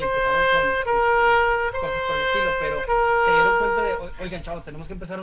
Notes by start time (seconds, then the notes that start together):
0.00 C5
0.85 A#4
1.73 C5
2.87 A#4